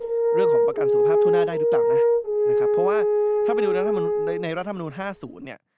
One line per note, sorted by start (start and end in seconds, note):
0.00 0.73 A#4
0.73 1.48 G#4
1.51 2.24 A#4
2.24 4.49 G#4